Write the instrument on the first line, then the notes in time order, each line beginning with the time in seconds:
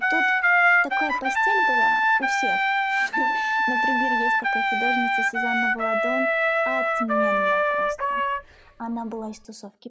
trumpet
0.00 F#5
0.42 F5
0.89 G5
1.09 B5
1.24 G5
1.35 A5
2.21 G5
3.12 A5
4.43 G5
5.33 F#5
5.79 E5
7.08 D5
7.99 C#5